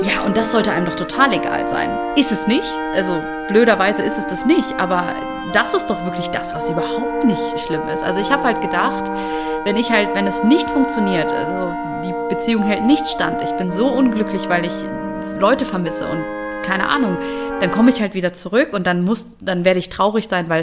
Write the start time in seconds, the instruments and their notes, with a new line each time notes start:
0.00 bassoon C4, clarinet D#4, oboe A4, flute D#5
1.09 bassoon D4, clarinet F4, oboe A#4, flute F5
2.19 clarinet D#4, bassoon D#4, flute G5
3.83 bassoon D4
4.35 bassoon C4, oboe C5
5.45 bassoon G#3, flute F5
6.02 bassoon F3
6.53 bassoon A#3, clarinet D4, oboe A#4
7.64 bassoon D#3, clarinet D#4, flute G5
8.17 bassoon F3
8.73 bassoon G3
9.29 bassoon D#3
9.81 bassoon A#3, clarinet D4, flute F5
12.56 bassoon D#3, clarinet D#4, flute G5
13.10 clarinet D4, flute F5
13.65 bassoon G3, clarinet D#4, flute D#5
15.82 bassoon G#3, oboe G#4, flute C5
16.90 bassoon A#3, clarinet C#4, flute C#5
17.49 oboe G4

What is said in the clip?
Ja, und das sollte einem doch total egal sein. Ist es nicht? Also blöderweise ist es das nicht, aber das ist doch wirklich das, was überhaupt nicht schlimm ist. Also ich habe halt gedacht, wenn ich halt, wenn es nicht funktioniert, also die Beziehung hält nicht stand, ich bin so unglücklich, weil ich Leute vermisse und keine Ahnung, dann komme ich halt wieder zurück und dann muss, dann werde ich traurig sein, weil